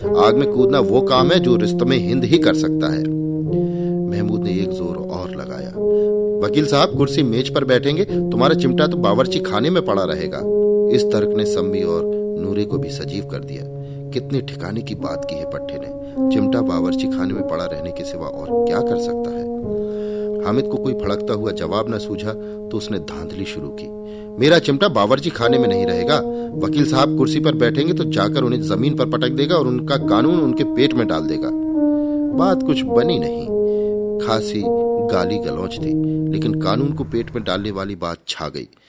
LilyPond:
\new Staff \with { instrumentName = "tuba" } { \time 4/4 \tempo 4 = 52 gis8 g8 f4 dis4 f4 | fis4 gis4 cis4 f4 | fis4 gis2 cis4~ | cis4 cis'4 c'4 cis'4 |
ais4 gis2.~ | gis2 ais4 dis4~ | dis2 dis'4. d'8 | c'8 ais8 gis4 ais4 dis4 | }